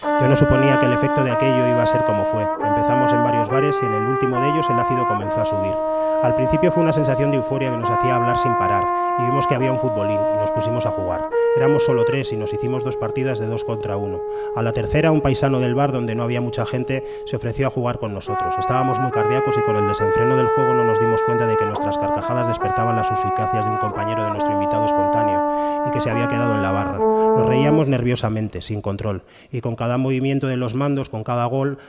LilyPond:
\new Staff \with { instrumentName = "trombone" } { \time 4/4 \tempo 4 = 69 d'4. dis'4. d'4 | g'4 f'4 dis'2~ | dis'4 f'2 dis'4~ | dis'4 ais'4 gis'2~ |
gis'1~ | gis'4 fis'4 gis'4 a'4~ | a'4 d'8 e'8 fis'4. e'8 | d'2 cis'4 a4 | }